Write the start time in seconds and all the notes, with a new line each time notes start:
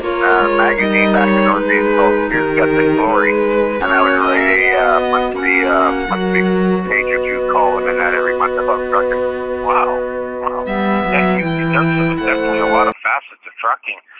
0.00 A#3 F4 A#4 C#5
0.40 G#3
0.75 G3 D#4 D#5
1.15 C#5
1.52 G#3 G#4 B4
2.29 D#3 G4 A#4
3.04 G#3 G#4 B4
3.81 A#3 C#4 F#4 C#5
4.21 D#5
4.38 E5
4.56 B3 D#5
5.32 A#3 C#4 F#5
6.09 F#3 F#4 A#4
6.84 B3 B4 D#5
10.65 G3 B3 E5
11.04 F#3
11.38 E3 E4 G5
12.17 A3 C5 F#5